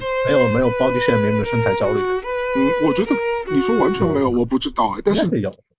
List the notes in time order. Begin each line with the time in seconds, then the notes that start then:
0.00 C5
0.63 B4
1.43 A#4
1.84 F#4
2.22 B4
3.05 A#4
3.46 F#4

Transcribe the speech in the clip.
没有没有 body shame，没有身材焦虑，嗯，我觉得你说完全没有，我不知道哎，但是有。